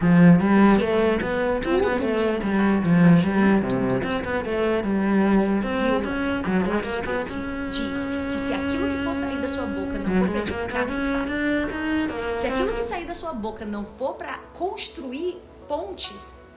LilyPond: \new Staff \with { instrumentName = "cello" } { \time 4/4 \tempo 4 = 149 f4 g4 a4 b4 | c'8 b8 a4 g4 f4 | g4 c4 c'8 b8 a4 | g2 c'4 cis'4 |
fis8 gis8 ais8 b8 cis'2~ | cis'1~ | cis'4 fis8 gis8 ais8 b8 cis'4 | d'4 dis'4 ais4 c'8 ais8 | }